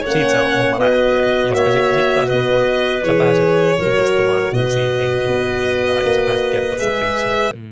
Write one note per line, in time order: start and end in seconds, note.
0.00 0.77 A#3
0.00 0.75 C#5
0.00 0.80 F#5
0.07 0.80 C#4
0.77 1.52 B3
0.77 3.04 F#4
0.77 1.53 B4
0.77 1.53 D#5
1.52 2.27 A#3
1.52 2.26 C#5
1.52 2.28 E5
2.26 3.76 B4
2.26 3.03 D#5
2.32 3.03 B3
3.03 3.78 E3
3.03 3.79 G#4
3.03 4.53 C#5
3.77 4.52 F#3
3.77 6.77 F#4
3.77 4.52 A#4
4.52 5.27 B2
4.52 7.51 B4
4.52 6.78 D#5
5.27 6.02 B3
6.04 6.79 A#3
6.77 7.51 G#3
6.77 7.51 G#4
6.77 7.51 E5